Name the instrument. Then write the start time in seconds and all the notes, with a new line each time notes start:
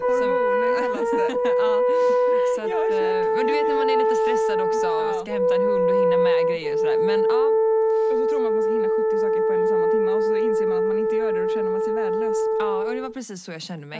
horn
0.00 B4
0.97 A#4
1.31 B4
2.61 A4
5.28 B4
6.61 A4